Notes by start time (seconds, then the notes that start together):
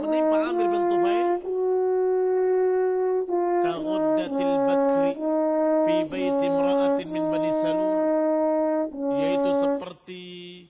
0.00 D#4
0.46 F4
1.44 F#4
3.27 F4
3.76 D#4
4.24 C#4
5.13 D#4
6.10 C#4
7.02 D#4
8.91 C#4